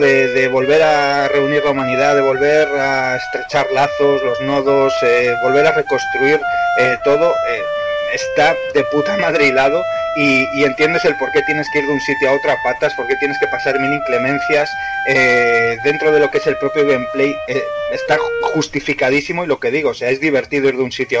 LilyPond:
\new Staff \with { instrumentName = "clarinet" } { \time 4/4 \tempo 4 = 103 b'4 cis''4 d''4 e''4 | fis''2 d''2 | e''4 f''4 g''4 f''4 | e''4 d''4 c''4 d''4 |
e''2~ e''8 f''8 g''4 | a''2 g''4. f''8 | e''8 f''8 g''4 f''4 g''4 | dis''2 d''8. c''16 ais'4 | }